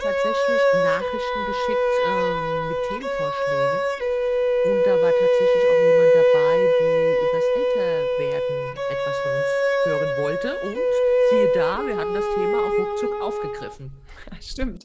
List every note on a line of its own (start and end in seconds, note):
0.00 1.00 C#5
1.00 3.00 B4
3.01 4.00 C#5
4.00 8.75 B4
8.76 10.74 C#5
10.74 11.74 B4
11.75 13.75 G#4